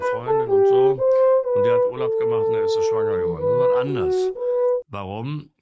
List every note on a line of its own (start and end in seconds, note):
0.00 0.24 B4
0.26 0.48 A4
0.48 0.96 G4
0.98 1.44 C5
1.44 1.92 B4
1.96 3.38 A4
3.38 3.86 B4
3.86 4.34 F#4
4.35 4.82 B4